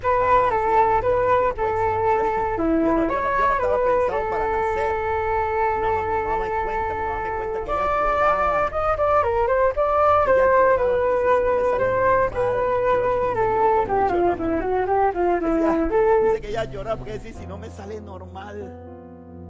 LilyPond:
\new Staff \with { instrumentName = "flute" } { \time 4/4 \tempo 4 = 117 b'4 a'4 b'4 a'4~ | a'4 e'4 cis''4 b'4 | a'1~ | a'2. d''4~ |
d''4 dis''8 d''8 ais'8 c''8 d''4 | c''4 b'2 c''4 | b'2 a'4 g'8 f'8 | e'8 fis'8 g'8 f'8 e'4 a'4 | }